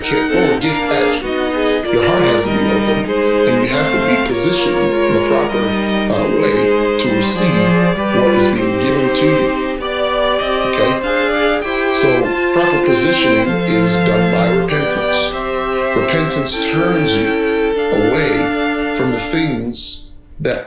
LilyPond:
<<
  \new Staff \with { instrumentName = "violin" } { \time 4/4 \tempo 4 = 98 fis''4 f''4 dis''4 d''4 | dis''4 c''4 f''4 cis''4~ | cis''4 dis''4 c''2 | d''2 c''2 |
d''4 dis''4 f''4 g''4 | a''4 g''4 f''2 | g''4 e''2 g''4~ | g''4 f''2. | }
  \new Staff \with { instrumentName = "violin" } { \time 4/4 ais'8 a'8 ais'8 gis'8 fis'8 gis'8 ais'4~ | ais'4 gis'4 c''4 ais'4~ | ais'2 gis'4. c''8~ | c''4 b'4 g'2 |
d''4. c''4 d''8 c''4~ | c''1 | d''4 c''2 a'4~ | a'1 | }
  \new Staff \with { instrumentName = "viola" } { \time 4/4 dis'8 c'8 d'4 dis'4 f'4 | dis'2 c'4 f'4~ | f'4 dis'2. | gis'4 g'8 f'8 dis'2 |
g'2 gis'4 g'4 | f'4. e'8 a'2 | g'2. e'4~ | e'4 d'2. | }
  \new Staff \with { instrumentName = "cello" } { \time 4/4 dis'4 ais4 b4 ais8 gis8 | g4 gis4 a4 ais4 | gis4 g4 gis4. g8 | f4 g4 c'2 |
b4 c'4 d'4 e'4 | f'4 c'4 f2 | b4 c'2 cis'4~ | cis'4 d'2. | }
>>